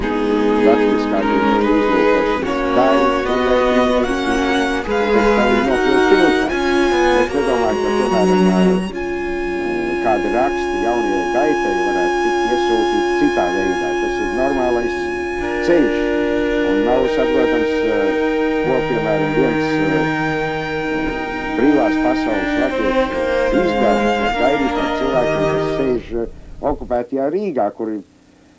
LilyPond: <<
  \new Staff \with { instrumentName = "violin" } { \time 4/4 \tempo 4 = 74 gis'4. ais'8 b'4 cis''4 | dis''4 fis''4 f''4 fis''4 | gis''4 ais''2 gis''4~ | gis''1~ |
gis''1~ | gis''4 g''2.~ | g''1~ | g''4 f''4. dis''4. | }
  \new Staff \with { instrumentName = "violin" } { \time 4/4 dis'2 gis'4 fis'4~ | fis'2 b'4 ais'4 | cis''1~ | cis''1~ |
cis''2. ais'4~ | ais'1~ | ais'1 | c''2 ais'2 | }
  \new Staff \with { instrumentName = "viola" } { \time 4/4 b4. cis'8 dis'4 cis'4 | b4 cis'4 gis'8. f'16 fis'4 | f'4 fis'2 f'4~ | f'1~ |
f'1~ | f'4 dis'2.~ | dis'1~ | dis'2 d'4 g'4 | }
  \new Staff \with { instrumentName = "cello" } { \time 4/4 gis2. ais4 | b4 ais4 gis4 dis'4 | cis'8 b8 ais8 gis8 fis4 cis'4~ | cis'1~ |
cis'2. d'4~ | d'4 dis'2 dis4~ | dis2 dis'4. d'8 | c'8 ais8 gis4 ais4 dis4 | }
>>